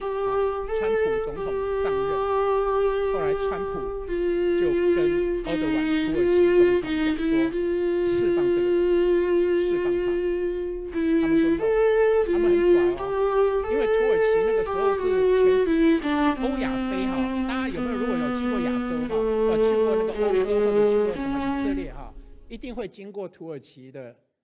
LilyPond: \new Staff \with { instrumentName = "viola" } { \time 4/4 \tempo 4 = 88 g'4 a'4 g'2~ | g'2 f'2 | dis'4 f'4 dis'8 e'8 f'4~ | f'1 |
e'4 a'4 f'4 g'4 | a'4. g'8 fis'4 e'8 d'8 | c'2 b2 | a4. gis16 fis16 gis4 cis'4 | }